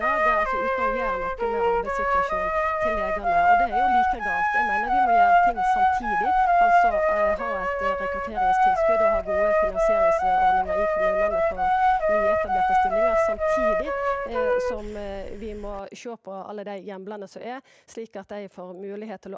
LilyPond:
\new Staff \with { instrumentName = "flute" } { \time 4/4 \tempo 4 = 130 dis''4 c''2 ais'4 | cis''4 dis''2 f''4 | fis''4 gis''4. fis''8 f''4 | fis''4 gis''8 fis''8 f''4 dis''4 |
cis''2 fis''4 e''4 | dis''4 e''4 fis''4 dis''4~ | dis''8 e''8 fis''4 dis''4 fis''4 | e''4 dis''4 cis''4 b'4 | }